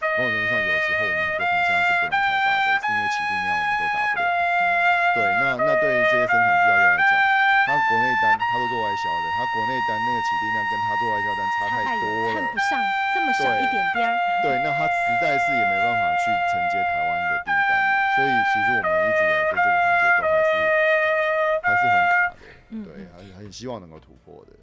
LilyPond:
\new Staff \with { instrumentName = "trumpet" } { \time 4/4 \tempo 4 = 86 dis''2 f''4 g''4 | gis''2 f''2 | dis''4 f''4 g''4 a''4 | ais''1~ |
ais''2 g''2 | f''1~ | f''4 g''2 dis''4 | f''4 dis''2 f''4 | }